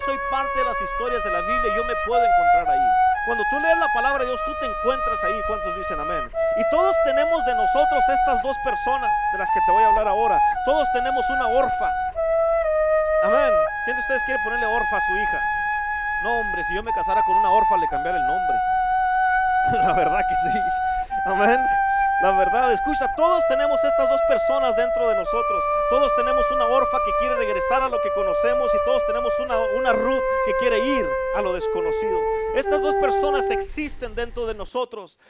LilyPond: \new Staff \with { instrumentName = "flute" } { \time 4/4 \tempo 4 = 57 cis''4 dis''4 f''8 fis''8 gis''4 | dis''2 e''4 fis''4 | gis''4 a''8 gis''8 fis''4. e''8 | dis''4 gis''2. |
a''4 fis''2. | g''2 e''2 | d''2 c''8 d''4. | c''2 a'4 g'4 | }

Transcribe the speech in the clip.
soy parte de las historias de la Biblia y yo me puedo encontrar ahí. Cuando tú lees la palabra de Dios, tú te encuentras ahí. ¿Cuántos dicen amén? Y todos tenemos de nosotros estas dos personas de las que te voy a hablar ahora. Todos tenemos una orfa. Amén. ¿Quién de ustedes quiere ponerle orfa a su hija? No, hombre, si yo me casara con una orfa, le cambiara el nombre. La verdad que sí. Amén. La verdad, escucha, todos tenemos estas dos personas dentro de nosotros. Todos tenemos una orfa que quiere regresar a lo que conocemos y todos tenemos una, una Ruth que quiere ir a lo desconocido. Estas dos personas existen dentro de nosotros.